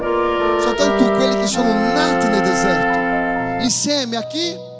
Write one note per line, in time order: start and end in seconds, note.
0.00 0.38 A#3
0.00 0.75 F4
0.00 1.49 A#4
0.00 0.74 D5
0.38 0.75 A3
0.76 1.53 G3
0.76 1.48 G4
0.76 1.50 E5
1.48 3.68 F3
1.48 3.68 C4
1.48 3.68 A4
1.48 3.68 F5